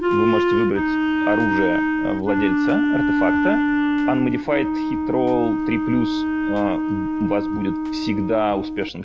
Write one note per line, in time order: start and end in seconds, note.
0.00 0.73 F4
0.73 2.21 D#4
2.23 4.43 D4
4.43 8.88 D#4